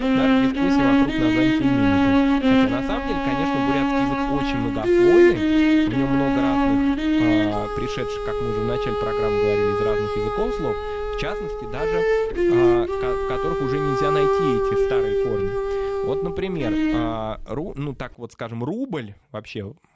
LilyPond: \new Staff \with { instrumentName = "viola" } { \time 4/4 \tempo 4 = 112 c'4 cis'4 dis'4 cis'4~ | cis'8 c'8 cis'2.~ | cis'4 f'4 dis'4 cis'4~ | cis'4 dis'4 gis'2~ |
gis'1~ | gis'2 a'4 f'4 | g'1~ | g'2. dis'4 | }